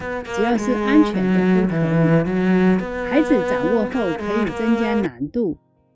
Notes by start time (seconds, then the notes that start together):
0.00 B3
0.25 A#3
0.58 G#3
1.13 F#3
1.70 E3
2.25 F#3
2.79 B3
3.92 A#3
4.19 G#3
4.48 A#3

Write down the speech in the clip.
只要是安全的都可以。孩子掌握后可以增加难度。